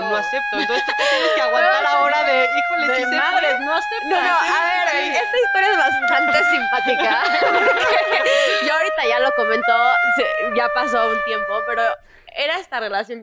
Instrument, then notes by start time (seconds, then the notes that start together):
trumpet
0.00 G#5
1.21 D#5
1.79 F5
3.01 F#5
3.60 G#5
5.41 G5
6.01 F5
6.59 G5
7.20 F5
7.80 D#5
9.02 D5
9.61 F5
10.21 D#5
10.50 D5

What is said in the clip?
no acepto. Entonces tú tienes que aguantar ahora de, híjole, de madres, no acepto. No, no, a ver, esta historia es bastante simpática. yo ahorita ya lo comentó, ya pasó un tiempo, pero era esta relación